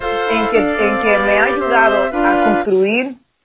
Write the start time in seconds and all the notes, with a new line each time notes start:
0.00 F4 A4 C5 F5
0.26 E4
0.53 D4 D5
0.78 C4
1.04 B3 G4
1.59 C4 C5 E5
2.11 D4 F4 B4 F5